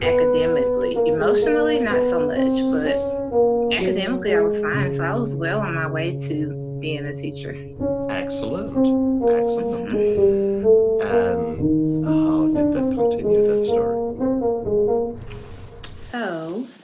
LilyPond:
\new Staff \with { instrumentName = "tuba" } { \time 4/4 \tempo 4 = 127 b2 ais8 gis8 ais4 | b4 c'4 cis'4 ais4 | fis4 gis4 cis2~ | cis1~ |
cis8 cis'2 c'4 ais8~ | ais4 gis8 g4 a4 ais8~ | ais8 dis4 dis'4 d'8 c'8 ais8 | gis4 ais4 c'8 ais8 gis8 ais8 | }